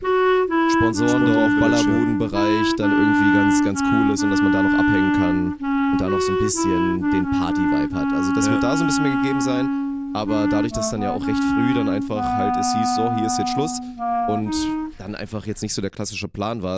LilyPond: \new Staff \with { instrumentName = "clarinet" } { \time 4/4 \tempo 4 = 129 fis'4 e'4 d'2~ | d'4 e'4 d'2 | cis'4 d'2. | cis'4 fis'4 e'4 d'8 cis'8 |
d'4 cis'2.~ | cis'2 d'4 a8 b8 | cis'2 b2~ | b2 ais4 dis'4 | }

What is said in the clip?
Sponsorendorf, Sponsor-Village, ja. Ballerbudenbereich dann irgendwie ganz, ganz cool ist und dass man da noch abhängen kann und da noch so ein bisschen den Party-Vibe hat. Also das Ja. wird da so ein bisschen mehr gegeben sein, aber dadurch, dass dann ja auch recht früh dann einfach halt es hieß, so, hier ist jetzt Schluss und dann einfach jetzt nicht so der klassische Plan war.